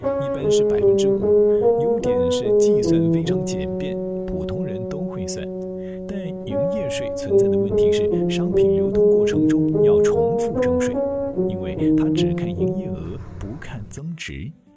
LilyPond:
\new Staff \with { instrumentName = "tuba" } { \time 4/4 \tempo 4 = 148 cis'4 gis4 g4 gis4 | ais4 b4 gis4 e4 | fis1~ | fis1 |
cis'2 g4 gis4 | f4 g4 gis4 dis4 | gis4 ais4 b4 cis'4 | fis4 dis4 f4 fis4 | }